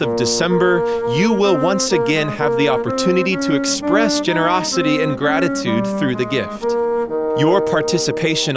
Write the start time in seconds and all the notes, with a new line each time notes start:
0.00 A#2
0.49 A#3
1.42 C4
1.89 A#3
2.13 G#3
2.38 A#3
2.85 C4
3.29 C#4
3.81 D4
4.26 D#4
4.70 C4
5.19 C#4
5.64 G3
6.12 G#3
6.60 A#3
7.07 D#3